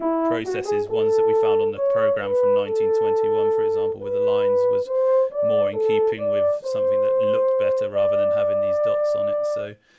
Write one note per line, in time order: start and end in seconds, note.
0.00 0.44 E4
0.44 0.64 F#4
0.64 0.86 G#4
0.89 1.75 A4
1.75 2.19 C#5
2.21 2.65 B4
2.65 3.98 A4
4.00 4.86 B4
4.86 5.30 C5
5.30 5.73 D5
5.73 6.17 A4
6.17 6.61 D5
6.63 7.93 C5
7.93 9.69 D5